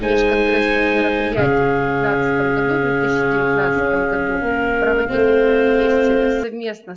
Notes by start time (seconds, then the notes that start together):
0.00 G#3 D#4 C5 G#5
1.33 C#3 C#4 G#4 F5
3.75 C#4
4.41 A#3 A#4
5.07 C4 C5
5.13 A3